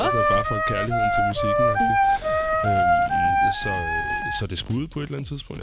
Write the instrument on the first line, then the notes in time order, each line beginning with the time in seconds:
flute
0.02 D5
0.43 D#5
0.89 F5
1.35 D5
1.74 G5
2.21 D#5
2.64 F5
3.08 G5
3.52 G#5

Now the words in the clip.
Altså bare for kærligheden til musikken. Mm. Øhm, så, øh, så det skulle ud på et eller andet tidspunkt.